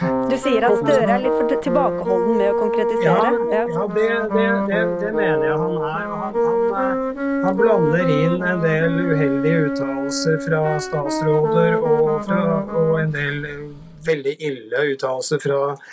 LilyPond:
\new Staff \with { instrumentName = "bassoon" } { \time 4/4 \tempo 4 = 147 c4 c'8 ais8 a8 g8 dis4 | f4 ais2.~ | ais4. gis4 g4 f8~ | f8 dis2 gis4 ais8~ |
ais8 c'4 cis'4 ais4 c'8~ | c'8 gis4 cis'2~ cis'8~ | cis'2 fis'4 dis'4 | a4 ais8 gis8 g4 gis4 | }